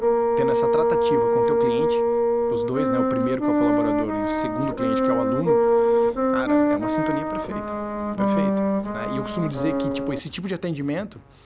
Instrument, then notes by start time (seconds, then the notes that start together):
bassoon
0.00 A#3
2.71 C4
3.38 D4
4.06 D#4
4.76 C4
5.44 A#3
6.14 C4
6.45 D4
6.79 D#4
7.49 G#3
8.16 G3
8.83 G#3
9.52 C#3